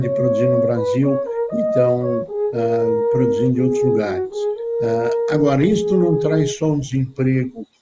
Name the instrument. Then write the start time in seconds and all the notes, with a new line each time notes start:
horn
0.00 C#5
0.74 B4
1.01 C#5
1.26 A#4
1.49 D#5
2.00 C#5
2.28 G#4
2.52 A#4
3.54 G#4
4.04 F#4
4.31 G#4
4.55 A#4
5.57 G#4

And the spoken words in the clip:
de produzir no Brasil e estão uh, produzindo em outros lugares. Uh, agora, isto não traz só um desemprego